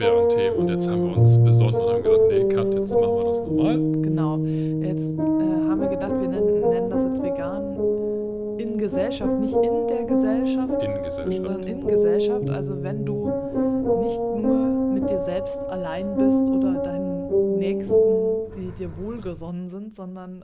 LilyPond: \new Staff \with { instrumentName = "tuba" } { \time 4/4 \tempo 4 = 104 ais4 f4 ais,4 ais8 a8 | g4 ais4 dis2~ | dis4 dis'4 cis'8 c'8 gis8 ais8 | c'8 cis'4 gis2 cis'8 |
c'8 ais4 c'4 cis'4 fis8~ | fis8 gis4 cis4. cis'8 c'8 | ais4 c'4 cis'2 | c'4 cis'4 g4 a4 | }